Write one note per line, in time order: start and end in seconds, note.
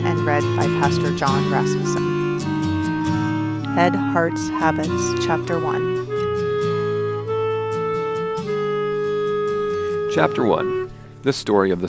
0.00 1.20 F4
1.28 1.81 F#4
1.81 2.41 F4
2.41 3.61 D#4
3.61 4.21 C#4
4.25 4.85 D#4
4.85 5.43 F4
5.43 6.03 F#4
6.06 7.24 G#4
7.24 8.43 A4
8.43 10.53 G#4
10.55 10.85 F#4